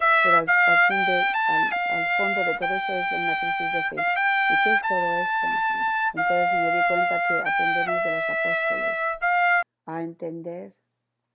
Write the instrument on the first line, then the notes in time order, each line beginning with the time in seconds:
trumpet
0.00 E5
0.47 F5
0.90 G5
1.34 A5
1.71 F5
2.61 G5
3.97 F5
4.15 G5
4.82 A5
6.16 F5
7.45 G5
7.87 E5
9.21 F5